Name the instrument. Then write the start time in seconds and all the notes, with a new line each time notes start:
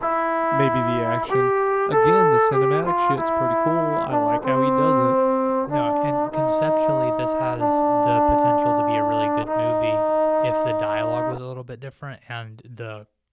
trombone
0.01 E4
1.30 G4
1.91 A4
2.52 G4
2.85 F4
3.17 E4
4.10 D4
4.43 C4
5.68 D4
6.32 D#4
7.58 D4
9.46 D#4